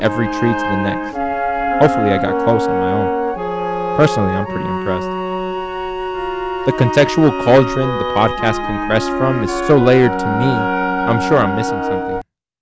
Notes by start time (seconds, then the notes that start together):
0.00 G#3 D#4 C5 G#5
1.10 C#4 G#4 F5
1.69 C4
2.22 A#3 C#5 F#5
3.34 F3 G#4 G#5
4.44 F#3 F#4 A#5
5.55 F#4
6.12 F4
6.67 D#4 D#5
7.25 C#4
7.78 B3 G#5
8.37 G#3 F4
8.62 D#4
8.90 C#4 F4
9.45 C#3 C#5 F#5
9.75 B4
10.01 F#3 C#4 A#4
11.66 D#3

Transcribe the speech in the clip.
every tree to the next Hopefully, I got close on my own. Personally, I'm pretty impressed. The contextual cauldron the podcast compressed from is so layered to me, I'm sure I'm missing something.